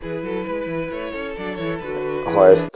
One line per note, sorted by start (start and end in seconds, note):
0.01 0.23 E3
0.01 1.37 E4
0.01 0.23 G#4
0.01 0.91 B4
0.23 0.45 F#3
0.23 0.46 A4
0.46 0.66 G#3
0.46 1.11 B4
0.66 0.89 E3
0.91 1.13 A3
0.91 1.36 C#5
1.11 1.36 C#4
1.11 2.24 A4
1.36 1.58 F#3
1.36 1.58 D4
1.36 1.55 D5
1.55 1.80 E3
1.55 1.81 E4
1.55 1.77 C#5
1.78 2.26 D3
1.78 2.25 F#4
1.78 2.69 B4
2.24 2.69 E3
2.24 2.47 E4
2.24 2.69 G#4
2.47 2.69 D4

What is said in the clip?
Ha ezt